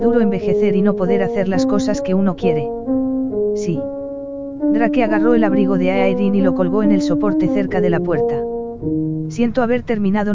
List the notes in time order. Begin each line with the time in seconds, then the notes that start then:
0.00 A#3
0.40 G#3
1.05 A#3
1.53 C4
1.91 C#4
2.42 A#3
2.86 C4
3.30 G#3
3.73 C#4
4.59 D4
5.06 D#4
5.48 C4
5.93 B3
6.37 C4
6.82 D4
7.26 D#4
7.45 C4
7.70 G#3
7.90 F3
8.12 A#3
8.82 D#3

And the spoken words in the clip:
duro envejecer y no poder hacer las cosas que uno quiere. Sí. Drake agarró el abrigo de Aerin y lo colgó en el soporte cerca de la puerta. Siento haber terminado